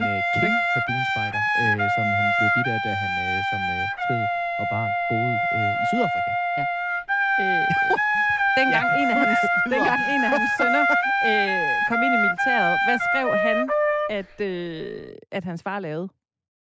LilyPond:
\new Staff \with { instrumentName = "trumpet" } { \time 4/4 \tempo 4 = 136 f''2 g''4 gis''4 | f''2 g''2~ | g''4 f''2.~ | f''1 |
g''2 gis''4 g''4 | f''2 gis''2 | f''4 g''4 gis''4 f''4 | g''4. f''8 dis''4 d''4 | }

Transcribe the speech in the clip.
en øh, king baboon spider, øh, som han blev bidt af, da han øh, som øh, spæd og barn boede øh, i Sydafrika. Øh, dengang, Ja. en af hans, dengang en af hans sønner øh, kom ind i militæret, hvad skrev han, at, øh, at hans far lavede?